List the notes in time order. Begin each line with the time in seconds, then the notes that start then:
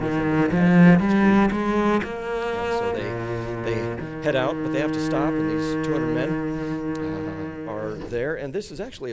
0.00 D#3
0.51 F3
0.99 G3
1.50 G#3
2.03 A#3
2.97 A#2
4.00 D#3